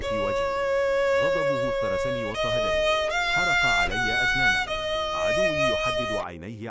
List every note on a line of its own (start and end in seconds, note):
0.01 2.34 C#5
2.34 3.10 D#5
3.10 3.88 F5
3.91 4.66 F#5
4.66 6.22 D#5